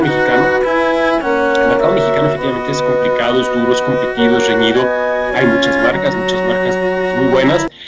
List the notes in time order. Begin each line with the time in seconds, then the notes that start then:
0.00 D#4 F#4 B4 F#5
0.62 E4 G#5
1.19 A#3 C#4 C#5 F#5
1.79 F#4 E5
2.36 B3 B4 D#5
4.15 A#3 C#5 F#5
4.73 B3 D#5 G#5
5.30 C#4 F4 C#5
5.90 F#3 F#4 A#5
7.39 E4